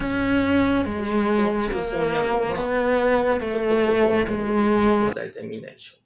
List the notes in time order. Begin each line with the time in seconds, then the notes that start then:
0.00 C#4
0.85 G#3
1.71 A#3
2.56 B3
3.40 A3
4.27 G#3